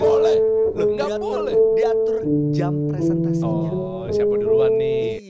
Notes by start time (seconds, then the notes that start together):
0.00 A3
0.76 G#3
1.50 A3
2.23 D3
2.97 E3
3.70 F#3
4.07 G#3
4.44 A3